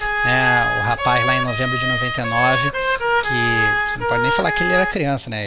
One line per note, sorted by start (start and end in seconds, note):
0.00 0.97 G#4
0.97 1.47 C#5
1.47 2.21 D#5
2.22 2.72 C#5
2.73 2.98 C5
3.00 3.23 A#4
3.23 3.97 G#4
4.00 4.44 A#4
4.44 4.93 G#4